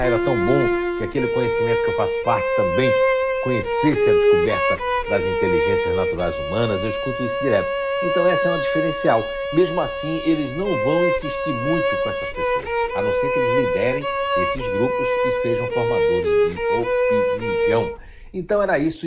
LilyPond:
\new Staff \with { instrumentName = "violin" } { \time 4/4 \tempo 4 = 107 f'2 ais'2 | c''2~ c''8 ais'8 gis'4 | cis''8 b'8 ais'2 cis''4~ | cis''1~ |
cis''2. c''4 | cis''2 b'8 ais'8 b'4~ | b'4 cis''4 b'2 | ais'4 gis'8 ais'8 b'4 ais'4 | }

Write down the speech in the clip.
era tão bom que aquele conhecimento que eu faço parte também conhecesse a descoberta das inteligências naturais humanas, eu escuto isso direto. Então, essa é uma diferencial. Mesmo assim, eles não vão insistir muito com essas pessoas, a não ser que eles liderem esses grupos e sejam formadores de opinião. Então, era isso.